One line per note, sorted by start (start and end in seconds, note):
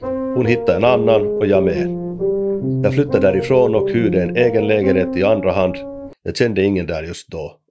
0.02 0.44 C4
0.44 0.85 A#3
0.85 1.50 G#3
1.53 1.74 G3
1.74 2.17 F3
2.19 2.61 G3
2.61 3.04 C3
3.09 3.27 C4
3.27 3.49 A#3
3.50 3.72 G#3
3.75 3.95 G3
3.95 4.37 F3
4.37 4.81 A#3
4.82 5.24 C4
5.24 6.11 C#4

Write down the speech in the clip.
Hon hittade en annan och jag med. Jag flyttade därifrån och hyrde en egen lägenhet i andra hand. Jag kände ingen där just då.